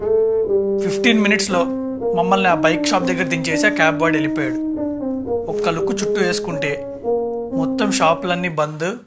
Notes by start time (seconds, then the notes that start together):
0.00 A3
0.47 G3
1.50 C4
2.00 A#3
2.49 D#4
2.72 D4
2.99 C4
3.50 D4
4.00 D#4
4.76 D4
5.00 C4
5.27 A#3
5.47 G#3
5.76 G3
5.98 G#3
6.49 C#4
7.03 A#3
7.50 C4
8.00 C#4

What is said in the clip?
ఫిఫ్టీన్ మినిట్స్లో మమ్మల్ని ఆ బైక్ షాప్ దగ్గర దించేసి ఆ క్యాబ్ వాడు వెళ్ళిపోయాడు. ఒక్క లుక్కు చుట్టూ వేసుకుంటే మొత్తం షాపులన్నీ బంద్